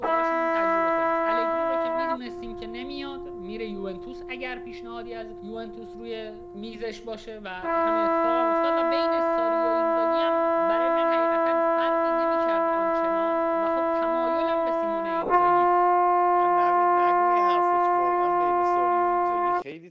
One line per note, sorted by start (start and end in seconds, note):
0.03 2.18 E4
2.18 7.63 F4
7.63 15.26 E4
15.29 19.62 F4